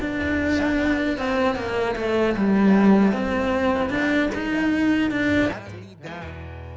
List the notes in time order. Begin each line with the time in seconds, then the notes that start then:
0.00 D4
1.17 C4
1.55 A#3
1.96 A3
2.36 G3
3.12 C4
3.89 D4
4.34 D#4
5.10 D4